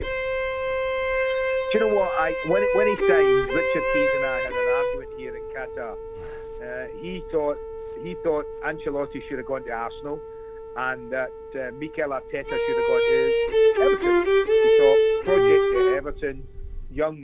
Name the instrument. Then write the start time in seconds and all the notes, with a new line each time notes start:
violin
0.02 C5
2.49 B4
2.99 G4
3.49 C5
4.50 B4
5.00 A4
12.48 A#4
13.51 A4
13.75 G4
14.02 F4
14.25 G4
14.47 A4
15.25 G4
15.74 F#4